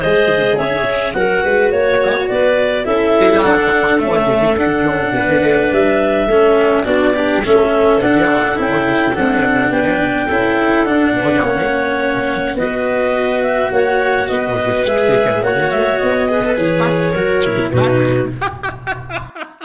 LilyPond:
<<
  \new Staff \with { instrumentName = "clarinet" } { \time 4/4 \tempo 4 = 105 dis''4 e''4 fis''4 cis''4 | d''4 e''4 fis''4 e''4 | fis''2 e''2 | d''4 e''4 fis''4 g''4 |
fis''4 g''2 fis''4~ | fis''2 dis''4. e''8 | fis''4 dis''4 e''4 fis''8 e''8 | dis''4 cis''2 b'4 | }
  \new Staff \with { instrumentName = "clarinet" } { \time 4/4 c''4 cis''4 ais'8 b'8 cis''4 | b'4 a'2.~ | a'4 b'2 a'4 | fis'8 d'8 a'2.~ |
a'4 b'4 a'4. b'8 | cis''2 b'2 | cis''4 b'2 cis''4~ | cis''8 b'4. ais'4 fis'4 | }
  \new Staff \with { instrumentName = "cello" } { \time 4/4 gis'2 fis'2~ | fis'4 e'4 d'4 a4 | d'2. cis'4 | d'8 g'8 cis'4 d'4 e'4 |
d'2 e'4 d'4 | cis'2 fis'2~ | fis'2 gis'4 fis'4~ | fis'8 gis'16 a'16 gis'4 fis'8 e'8 dis'4 | }
  \new Staff \with { instrumentName = "tuba" } { \time 4/4 gis4 cis'4 fis8 gis8 ais4 | b4 cis'4 d'4 cis'4 | d'8 cis'8 b8 a8 g4 a4 | b4 a4 d'4 cis'4 |
c'4 b4 cis'4 d'4 | ais2 b2 | ais4 b4 gis4 ais4 | b4 e4 fis4 b,4 | }
>>